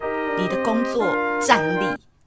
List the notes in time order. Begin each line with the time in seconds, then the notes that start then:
0.00 D#4 G4 A#4 D#5
0.26 D4
0.48 C4 C5
0.98 D4 F4 A#4 F5
1.49 D#4 G5
1.75 D4 F4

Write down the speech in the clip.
你的工作战力